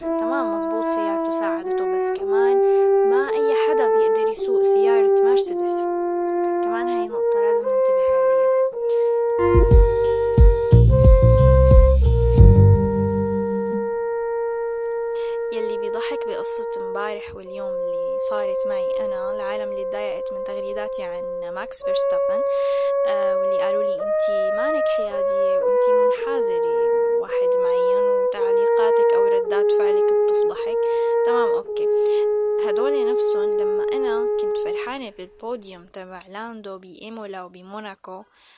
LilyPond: \new Staff \with { instrumentName = "horn" } { \time 4/4 \tempo 4 = 55 e'4. fis'8 g'4 a'4 | g'4 f'4. ais'8 c''4 | ais'2 c''4 ais'4~ | ais'1 |
c''1 | cis''2 dis''4 cis''8 b'8 | ais'4 b'4 ais'4 gis'4 | ais'4 gis'2. | }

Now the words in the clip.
تمام مزبوط سيارته ساعدته بس كمان ما أي حدا بيقدر يسوق سيارة مرسيدس. كمان هاي نقطة لازم ننتبه عليها. يلي بيضحك بقصة امبارح واليوم اللي صارت معي أنا العالم اللي تضايقت من تغريداتي عن ماكس فيرستابن آه واللي قالوا لي انتي مانك حيادية وانتي منحازة لواحد معين وتعليقاتك أو ردات فعلك بتفضحك. تمام okay. هدول نفسهم لما أنا كنت فرحانة بالبوديوم تبع لاندو بإيمولا وبموناكو